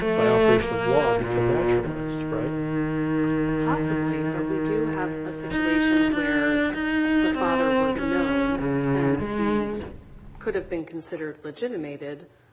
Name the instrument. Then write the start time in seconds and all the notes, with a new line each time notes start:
cello
0.00 A3
0.60 A#3
1.22 A#2
1.85 D#3
5.50 D#4
6.12 D4
6.73 D#4
7.34 C4
7.98 C#4
8.58 C#3
9.18 G#3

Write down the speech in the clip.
by operation of law, become naturalized, right? Possibly, but we do have a situation where the father was known and he could have been considered legitimated